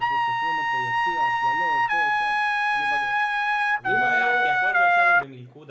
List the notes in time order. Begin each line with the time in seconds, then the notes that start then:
0.00 A#5
1.88 G#5
3.84 F#5
4.73 F5